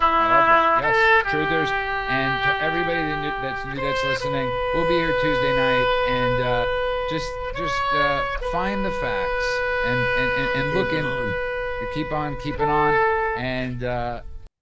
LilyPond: \new Staff \with { instrumentName = "oboe" } { \time 4/4 \tempo 4 = 143 e'2 a'4 g'4~ | g'1~ | g'4 c''4 b'2~ | b'1~ |
b'2 cis''2 | b'1~ | b'1~ | b'2 a'2 | }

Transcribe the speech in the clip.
I love that. Yes, truthers. And to everybody that's new that's listening, we'll be here Tuesday night and uh, just just uh, find the facts and and and, and look in. on. You keep on keeping on. And uh,